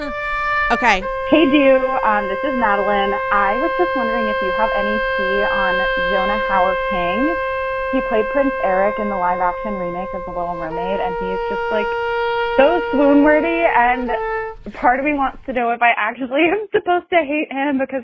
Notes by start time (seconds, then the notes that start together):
0.00 D5
1.00 C5
10.70 A#4
14.06 A4